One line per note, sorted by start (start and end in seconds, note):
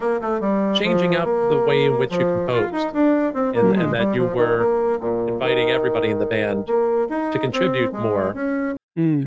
0.00 0.20 A#3
0.21 0.40 A3
0.40 0.82 G3
0.83 1.23 F3
1.23 2.06 A#3
2.10 2.51 F3
2.51 2.71 F4
2.72 2.92 D#4
2.93 3.33 D4
3.33 3.54 C4
3.54 3.74 A#3
3.74 3.95 G#3
3.97 4.17 G3
4.17 4.36 F3
4.36 4.57 D#3
4.57 4.99 A#3
5.00 5.42 A#2
5.42 6.66 D#3
6.66 7.08 A#3
7.09 7.50 D#4
7.52 7.91 C4
7.91 8.33 G#3
8.33 8.75 C#4